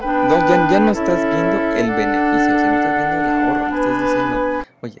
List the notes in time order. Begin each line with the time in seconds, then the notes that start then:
0.00 B3 D4 B4 G5
0.92 C#4 E4 A4 E5
1.86 D4 F#5
3.69 B3 B4 G#5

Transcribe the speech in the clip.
no, ya, ya no estás viendo el beneficio, sino estás viendo el ahorro, le estás diciendo, oye,